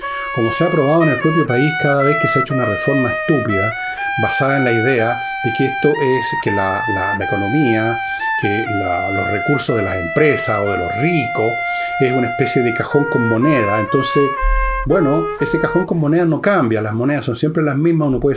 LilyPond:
\new Staff \with { instrumentName = "trumpet" } { \time 4/4 \tempo 4 = 121 cis''2 dis''8 cis''8 fis''4 | e''4 dis''2 e''8 fis''8 | g''4 fis''4 g''2 | ais''4 a''4. g''4.~ |
g''8 a''8 g''8 f''2 e''8~ | e''4. f''2~ f''8~ | f''2 ais'4 c''4 | cis''4 c''4 gis'4 ais'4 | }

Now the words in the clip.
como se ha probado en el propio país cada vez que se ha hecho una reforma estúpida basada en la idea de que esto es que la, economía, que los recursos de las empresas o de los ricos es una especie de cajón con moneda. Entonces, bueno, ese cajón con moneda no cambia, las monedas son siempre las mismas, uno puede